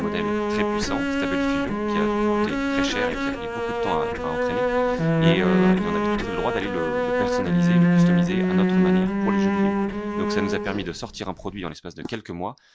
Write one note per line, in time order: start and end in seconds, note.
0.00 0.82 G#3
0.86 1.68 C#4
1.68 2.49 G#3
2.49 2.90 C#4
2.91 3.12 B3
3.13 3.34 C#4
3.34 4.16 A#3
4.16 4.98 B3
4.98 5.36 E3
5.36 5.77 F#3
5.78 6.19 G#3
6.21 6.62 A#3
6.64 7.44 B3
7.44 8.26 F3
8.28 9.06 F#3
9.06 9.89 G3
9.91 10.73 G#3